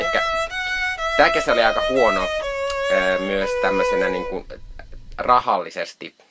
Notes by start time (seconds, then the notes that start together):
0.00 E5
0.49 F#5
0.97 E5
1.47 D#5
1.96 E5
2.19 D#5
2.41 C#5
3.40 B4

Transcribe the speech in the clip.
eli tämä kesä oli aika huono ää, myös tämmöisenä niin kuin, rahallisesti